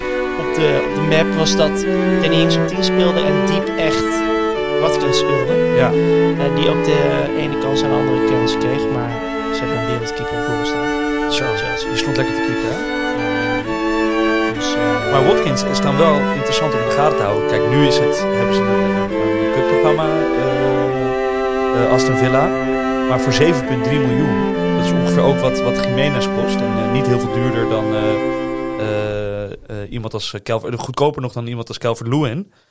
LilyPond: <<
  \new Staff \with { instrumentName = "violin" } { \time 4/4 \tempo 4 = 66 b'2 cis''4 d''4 | e''4 d''8 cis''8 b'8 a'8 b'4 | a'2 e''4 fis''4~ | fis''8 g''8 a''4 fis''8 g''8 a''8 g''8 |
fis''4 e''2 d''4~ | d''4 c''4 d''4 e''4~ | e''2. d''4~ | d''2 c''2 | }
  \new Staff \with { instrumentName = "violin" } { \time 4/4 fis'4 g'2 a'4~ | a'2. gis'4 | e'2 a'2~ | a'2. cis''4 |
d''4. cis''16 b'16 cis''4 a'4 | b'4 a'4 g'2~ | g'2 a'2 | g'1 | }
  \new Staff \with { instrumentName = "viola" } { \time 4/4 d'2 e'4 fis'4 | e'4 fis'4 b8 cis'8 d'4 | cis'2. d'4~ | d'4 e'4 d'4 e'4 |
d'8 fis'8 b'4 a'8 g'8 fis'4 | g'4 e'8 f'8 e'8 d'8 c'4~ | c'1~ | c'4 b4 e'2 | }
  \new Staff \with { instrumentName = "cello" } { \time 4/4 b8 a8 g4 fis8 e8 fis8 g8 | a4 d4 e2 | a,2 a4 d'4~ | d'4 cis'4 b4 a4 |
b8 a8 g4 a4 d4 | g4 a4 b4 c'4 | c4 c'8 b8 a8 g8 f4 | g2 c2 | }
>>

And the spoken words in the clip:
op de, op de map was dat Danny Ings op 10 speelde en Diep echt Watkins speelde. Ja. Eh, die ook de ene kans en de andere kans kreeg. Maar ze hebben een wereldkeeper op goal staan. Zo, Chelsea. die stond lekker te keepen, hè? Ja, Mandy. Dus, eh, Maar Watkins is dan wel interessant om in de gaten te houden. Kijk, nu is het, hebben ze een, een, een kutprogramma, eh, Aston Villa. Maar voor 7,3 miljoen, dat is ongeveer ook wat, wat Jiménez kost. En niet heel veel duurder dan iemand als Calvert, goedkoper nog dan iemand als Calvert-Lewin.